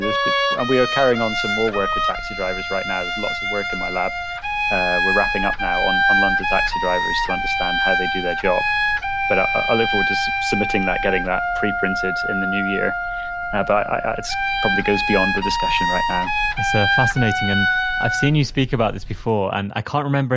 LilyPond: \new Staff \with { instrumentName = "oboe" } { \time 4/4 \tempo 4 = 105 cis''4 dis''4 f''4 dis''8. f''16~ | f''2.~ f''8. gis''16~ | gis''4.~ gis''16 g''4. gis''8 ais''16~ | ais''8. g''2 gis''4 g''16~ |
g''2.~ g''8. f''16~ | f''1~ | f''4 g''4 gis''4 ais''4~ | ais''8 gis''8 g''4 fis''2 | }